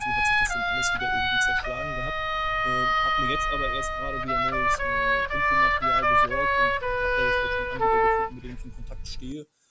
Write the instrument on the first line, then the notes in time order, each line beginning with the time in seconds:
oboe
0.00 G#5
0.49 F5
0.99 F#5
1.63 D#5
4.27 E5
4.51 D5
4.78 C#5
5.29 D5
5.81 E5
6.02 D5
6.30 C#5
6.81 B4
7.79 A4